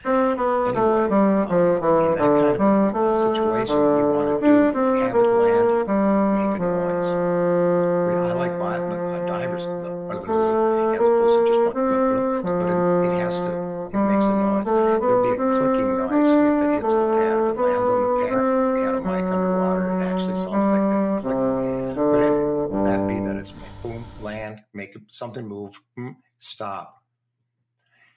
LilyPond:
\new Staff \with { instrumentName = "bassoon" } { \time 4/4 \tempo 4 = 82 c'8 b8 a8 g8 f8 e8 d8 g8 | a4 d4 d'8 c'8 ais4 | g4 f2.~ | f2 a4 ais4 |
c'4 f2 g4 | a8 b8 c'4 d'4 a4 | b4 c'4 fis2 | g4 c4 d4 g,4 | }